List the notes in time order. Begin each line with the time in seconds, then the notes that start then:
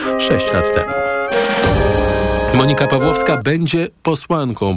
0.00 C4 G4 C5 D#5
0.45 G#3 G#4
0.85 C#4 C#5 F5
1.27 A#3 A#4 G5
1.72 G#3 D#4 C5 G#5
2.97 A3 C4 F5